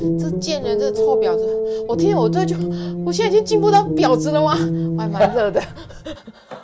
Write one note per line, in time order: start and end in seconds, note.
0.00 0.30 E3
0.30 0.62 F#3
0.62 0.94 G#3
0.94 1.91 A3
1.93 2.57 E3
2.57 3.21 F3
3.21 3.49 F#3
3.49 3.82 E3
3.85 4.50 D#3
4.51 5.16 E3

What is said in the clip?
这贱人，这臭婊子！我听我这就，我现在已经进步到婊子了吗？我还蛮热的。